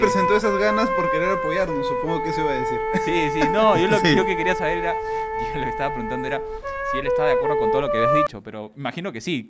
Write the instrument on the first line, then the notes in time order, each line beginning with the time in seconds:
flute
0.00 B4
0.42 C5
1.65 B4
2.06 A4
6.62 C#5
7.03 B4
7.42 A4
7.85 D5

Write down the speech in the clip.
presentó esas ganas por querer apoyarnos, supongo que eso iba a decir. Sí, sí, no, yo lo que Sí. yo que quería saber era, yo lo que estaba preguntando era si él estaba de acuerdo con todo lo que habías dicho, pero imagino que sí,